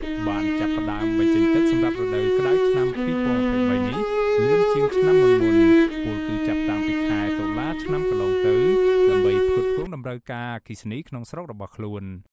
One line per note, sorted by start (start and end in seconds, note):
0.02 0.99 D#4
0.99 1.94 E4
1.94 2.93 F#4
2.95 3.92 B3
3.92 4.90 G#4
4.91 5.39 F#4
5.39 5.88 E4
5.89 7.85 D#4
7.85 9.81 F#4